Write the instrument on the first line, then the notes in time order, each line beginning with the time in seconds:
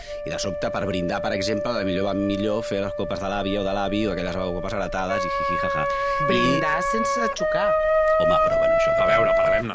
flute
0.00 D5
5.08 C#5
7.37 D#5
8.49 E5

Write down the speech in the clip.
I de sobte, per brindar, per exemple, la millor va millor fer les copes de l'àvia o de l'avi o aquelles copes heretades i jiji, jaja. Brindar sense xocar. Home, però bueno, això... A veure, parlem-ne.